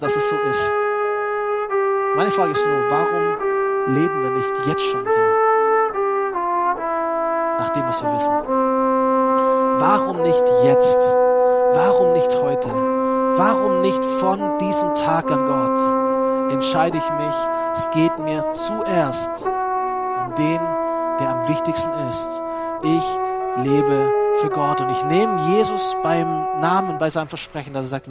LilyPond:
\new Staff \with { instrumentName = "trombone" } { \time 4/4 \tempo 4 = 71 gis'2 g'4 gis'4 | g'2 a'4 g'8 f'8 | e'4. d'8 c'2 | b2. c'4~ |
c'4 d'4 c'2 | e'4. dis'8 e'4 fis'4 | e'2. fis'4 | gis'4 fis'2. | }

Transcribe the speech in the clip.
dass es so ist. Meine Frage ist nur, warum leben wir nicht jetzt schon so? Nach dem, was wir wissen. Warum nicht jetzt? Warum nicht heute? Warum nicht von diesem Tag an Gott? Entscheide ich mich, es geht mir zuerst um den, der am wichtigsten ist. Ich lebe für Gott. Und ich nehme Jesus beim Namen, bei seinem Versprechen, dass er sagt,